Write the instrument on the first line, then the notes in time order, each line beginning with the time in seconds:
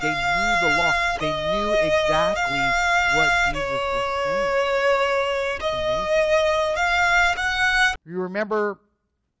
violin
0.00 F5
1.20 D#5
2.35 F5
3.53 C#5
5.60 D#5
6.76 F5
7.36 F#5